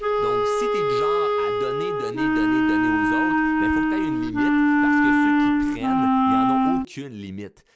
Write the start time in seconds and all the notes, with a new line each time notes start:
0.00 G#4
2.14 D#4
4.32 D4
5.79 C4